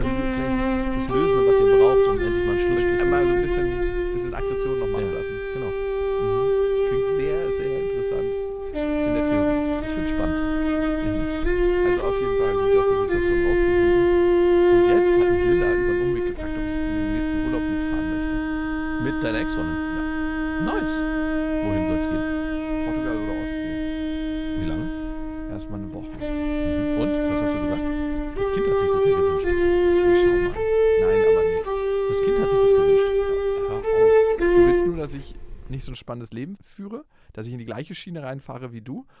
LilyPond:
\new Staff \with { instrumentName = "viola" } { \time 4/4 \tempo 4 = 55 c'4 g'4 f'2 | g'1 | d'4 dis'4. f'8 g'4 | f'2. dis'4~ |
dis'1~ | dis'1 | d'2 g'4 f'4 | a'4 g'2 a'8 f'8 | }